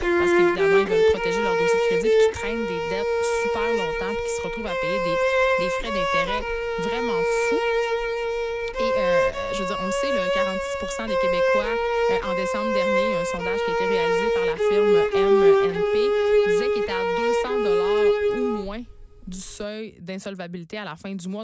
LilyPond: \new Staff \with { instrumentName = "violin" } { \time 4/4 \tempo 4 = 103 f'4 g'8 a'8 ais'4. a'8 | ais'1 | c''2 cis''8. b'16 ais'4~ | ais'2. c''4 |
cis''2. c''4 | ais'4 c''2 ais'4~ | ais'4 gis'4 g'4 gis'4~ | gis'4 ais'4 gis'2 | }